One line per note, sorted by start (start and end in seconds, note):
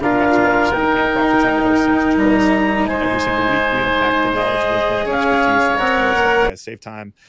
0.00 0.72 D4
0.00 0.75 F4
0.00 2.88 A#4
0.00 0.71 F5
0.71 2.17 D#4
0.71 4.33 D#4
0.71 2.15 G5
2.17 2.89 G3
2.17 2.86 A#5
2.86 5.05 G#3
2.86 5.05 C5
2.86 4.31 G#5
4.33 5.77 G#4
4.33 5.07 D#5
5.05 5.77 C#4
5.05 6.49 C#5
5.05 5.78 F5
5.77 6.15 C4
5.77 6.49 A#4
5.77 6.50 F#5
6.15 6.50 A#3